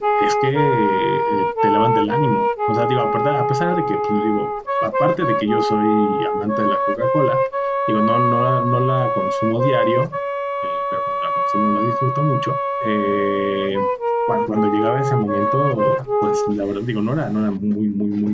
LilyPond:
\new Staff \with { instrumentName = "saxophone" } { \time 4/4 \tempo 4 = 116 gis'4 ais'2 a'4 | ais'4 gis'2.~ | gis'4 cis''8 c''8 cis''8 gis'4.~ | gis'8 cis''4 c''4 cis''4.~ |
cis''2~ cis''8 c''4 cis''8~ | cis''1~ | cis''2~ cis''8 b'8 ais'4 | gis'4. cis''4 c''8 gis'4 | }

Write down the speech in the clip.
es que eh, te levanta el ánimo. O sea, digo, a pesar de que, pues, digo, aparte de que yo soy amante de la Coca-Cola, Digo, no, no, no la consumo diario, eh, pero cuando la consumo la disfruto mucho. Eh, cuando, llegaba ese momento, pues la verdad, digo, no era, no era muy, muy, muy,